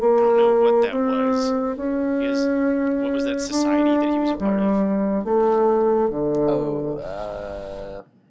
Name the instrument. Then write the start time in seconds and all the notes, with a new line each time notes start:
bassoon
0.00 A#3
0.90 C4
1.76 C#4
3.50 D4
4.39 G3
5.24 A3
6.09 D3